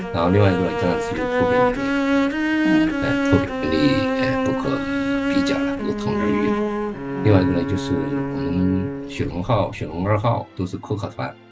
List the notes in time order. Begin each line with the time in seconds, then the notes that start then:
0.00 A#3
1.16 B3
1.75 C#4
2.31 D#4
2.90 C#4
3.48 C4
4.64 C#4
5.78 G#3
6.93 C#3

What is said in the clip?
然后另外一个呢，当然是就破冰能力了，嗯，呃，破冰能力呃不可比较了，不可同日而语了。另外一个呢，就是我们雪龙号、雪龙二号都是科考船，